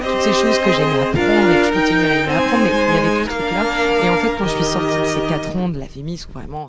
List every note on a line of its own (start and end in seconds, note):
0.00 1.15 C4
0.00 0.60 G4
0.00 1.14 C5
0.00 1.13 D#5
0.62 1.14 G#4
1.14 1.73 D4
1.14 1.69 F4
1.14 2.27 A#4
1.14 1.71 F5
1.69 3.38 D#4
1.69 2.25 D#4
1.69 2.29 G5
2.25 2.67 C4
2.25 3.25 C5
2.25 3.28 G#5
2.71 3.27 G#3
3.25 4.42 A#3
3.25 5.51 A#4
3.25 4.41 F5
3.38 4.37 D4
4.40 5.56 D#3
4.40 5.53 G4
4.40 5.57 D#5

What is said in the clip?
toutes ces choses que j'aimais apprendre et que je continue à aimer apprendre, mais il y avait tout ce truc-là. Et en fait, quand je suis sortie de ces quatre ans de la Fémis, où vraiment